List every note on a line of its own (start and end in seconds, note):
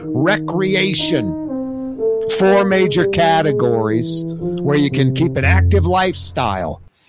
0.00 0.98 D#3
0.99 1.47 D#4
1.47 1.96 C4
1.98 2.44 A3
2.44 2.69 A#3
2.70 2.94 G#3
2.98 3.42 G3
3.42 3.89 G#3
3.89 4.38 E3
4.40 4.89 F3
4.90 5.39 C3
5.39 5.88 F2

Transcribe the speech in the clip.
Recreation. Four major categories where you can keep an active lifestyle.